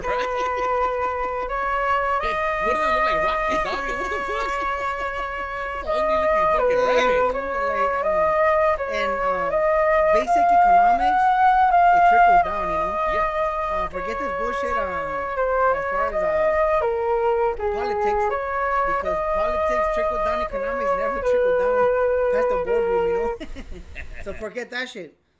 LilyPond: \new Staff \with { instrumentName = "flute" } { \time 4/4 \tempo 4 = 82 b'2 cis''4 dis''4~ | dis''4 cis''2. | dis''4 b'4 cis''4 dis''4 | cis''4 dis''4 f''4 fis''4 |
f''4 dis''2 cis''4~ | cis''4 c''8 cis''8 dis''4 ais'4 | gis'4 cis''4 dis''2 | cis''4 b'2 ais'4 | }